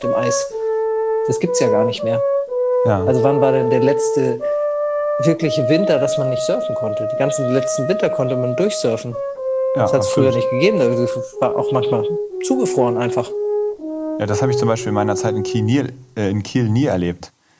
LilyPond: \new Staff \with { instrumentName = "horn" } { \time 4/4 \tempo 4 = 122 cis''4 a'2 b'4 | cis''4 b'4 a'2~ | a'4 d''2 dis''4~ | dis''1~ |
dis''2~ dis''8 cis''8 c''4~ | c''2. gis'4~ | gis'4 fis'2 gis'4 | dis'4 gis'4 fis'2 | }